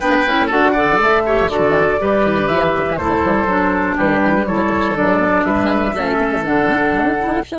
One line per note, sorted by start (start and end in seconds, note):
0.00 0.26 B3
0.00 0.27 D4
0.00 0.46 B4
0.00 0.48 G5
0.26 0.50 C#4
0.26 0.49 E4
0.46 1.00 D4
0.46 0.74 F#4
0.46 0.71 A4
0.46 0.99 F#5
0.73 1.24 A4
0.73 1.22 D5
1.00 1.49 A3
1.00 1.49 E5
1.25 1.49 G4
1.25 1.50 C#5
1.49 1.98 D3
1.49 1.98 F#4
1.49 2.00 A4
1.49 2.48 D5
1.98 2.48 G3
1.98 2.97 G4
1.98 2.98 B4
2.48 2.97 E3
2.48 2.96 E5
2.96 3.22 A3
2.96 3.47 E4
2.96 3.96 A4
2.96 3.95 C5
3.25 3.46 G3
3.46 3.95 F#3
3.46 4.46 D4
3.96 4.97 G3
3.96 4.45 G4
3.96 4.46 B4
4.46 4.94 E4
4.46 5.45 A4
4.46 4.96 C#5
4.94 5.45 F#3
4.94 5.93 D4
4.94 5.45 D5
5.45 5.95 G3
5.45 5.94 B4
5.45 6.44 E5
5.94 6.46 A3
5.94 6.43 C#4
5.94 7.43 A4
6.43 7.43 D3
6.43 7.17 D4
6.43 7.43 F#5
7.18 7.43 E4